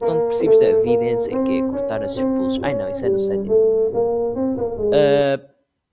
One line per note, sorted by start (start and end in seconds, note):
0.01 0.44 A#3
0.45 0.85 A3
0.85 1.29 A#3
1.31 1.72 C4
1.72 2.15 C#4
2.16 2.60 C4
2.62 3.02 C#4
3.02 3.45 G3
3.48 3.91 A3
3.93 4.35 A#3
4.35 4.57 C4
4.57 4.77 A#3
4.77 5.20 G#3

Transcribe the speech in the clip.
estão depressivos da vida não sei o quê, cortar os pulsos. Ai não, isso é no sétimo. Ah,